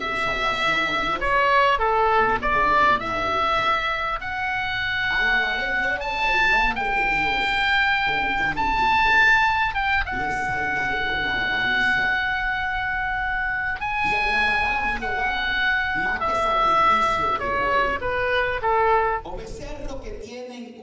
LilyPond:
\new Staff \with { instrumentName = "oboe" } { \time 4/4 \tempo 4 = 100 e''2 cis''4 a'4 | d''4 e''2 fis''4~ | fis''2 a''4~ a''16 g''8.~ | g''2~ g''16 a''4.~ a''16~ |
a''16 g''8 fis''2.~ fis''16~ | fis''2. gis''4~ | gis''4 fis''2 e''4~ | e''4 cis''4 b'4 a'4 | }